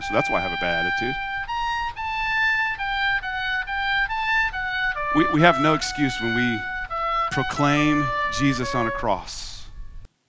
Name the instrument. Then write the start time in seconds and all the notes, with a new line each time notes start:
oboe
0.00 G5
1.47 A#5
1.96 A5
2.78 G5
3.22 F#5
3.67 G5
4.08 A5
4.52 F#5
4.95 D5
5.37 E5
5.80 F#5
6.89 E5
7.31 F#5
7.55 E5
7.76 D5
8.60 C#5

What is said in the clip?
so that's why I have a bad attitude. We, we have no excuse when we proclaim Jesus on a cross,